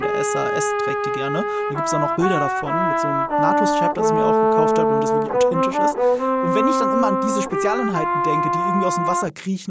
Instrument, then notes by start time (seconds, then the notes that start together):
trombone
0.00 G#4
1.75 E4
2.21 F#4
2.66 E4
3.29 D4
3.97 A3
5.32 B3
5.51 C4
5.72 D4
5.96 B3
6.17 C4
7.50 G4
7.94 F4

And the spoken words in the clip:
Der SAS trägt die gerne. Da gibt's dann noch Bilder davon mit so einem NATO-Strap, das ich mir auch gekauft habe, damit das wirklich authentisch ist. Und wenn ich dann immer an diese Spezialeinheiten denke, die irgendwie aus dem Wasser kriechen